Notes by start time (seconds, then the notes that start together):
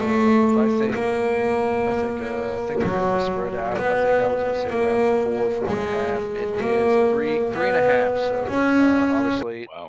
0.00 A3
0.94 A#3
2.83 F#3
3.77 B3
4.69 A#3
5.67 G#3
6.60 A#3
7.53 B3
8.48 C#4